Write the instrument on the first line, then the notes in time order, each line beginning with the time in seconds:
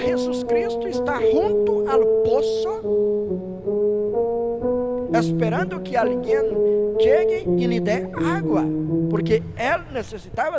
tuba
0.00 B3
0.46 A#3
0.92 B3
1.19 A3
1.42 G#3
1.88 A3
2.83 G#3
3.27 F#3
3.65 G#3
4.13 A#3
4.61 B3
5.08 E3
5.55 F#3
6.01 B3
6.26 A3
6.50 G#3
6.94 A3
7.45 F3
7.91 F#3
8.16 E3
8.40 D#3
8.88 E3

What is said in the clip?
Jesus Cristo está junto ao poço esperando que alguém chegue e lhe dê água, porque ele necessitava